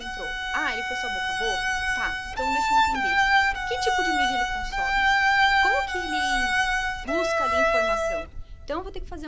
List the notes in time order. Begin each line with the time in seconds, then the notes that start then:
0.00 F#5
2.36 A5
2.95 G5
3.54 F#5
4.71 G5
5.87 F#5
7.07 E5